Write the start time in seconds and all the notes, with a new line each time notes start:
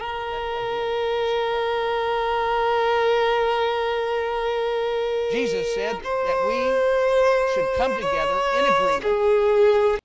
0.00 A#4
6.03 C5
8.00 C#5
9.02 G#4